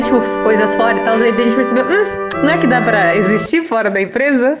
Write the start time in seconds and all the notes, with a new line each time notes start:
0.00 G3 D4 B4 D5
1.13 G4
2.31 E3 C#5 E5